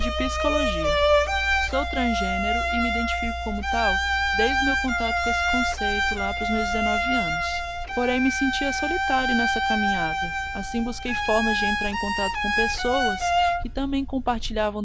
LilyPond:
\new Staff \with { instrumentName = "violin" } { \time 4/4 \tempo 4 = 141 dis''2 d''4 g''4 | f''1~ | f''8 g''2. f''8~ | f''4. g''4 f''4.~ |
f''2~ f''8 g''4.~ | g''1~ | g''2 gis''2 | ais''4 gis''4 fis''4 f''4 | }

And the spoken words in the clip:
de psicologia. Sou transgênero e me identifico como tal desde meu contato com esse conceito lá para os meus 19 anos. Porém, me sentia solitário nessa caminhada. Assim, busquei formas de entrar em contato com pessoas que também compartilhavam